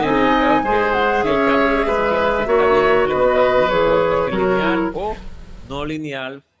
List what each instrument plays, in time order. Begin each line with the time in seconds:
0.00 bassoon C4, clarinet D#4, oboe D#5, flute G#5
0.63 bassoon G#3, clarinet G#4, oboe C5
0.92 flute F#5
1.23 bassoon C#4, oboe C#5, flute E5
1.85 bassoon G#3, oboe B4
2.45 bassoon A#3, clarinet F#4, oboe C#5
3.08 bassoon B3, oboe B4, flute D#5
3.68 bassoon E3, clarinet G#4, flute C#5
4.30 bassoon F#3, clarinet F#4, oboe A#4
4.60 clarinet E4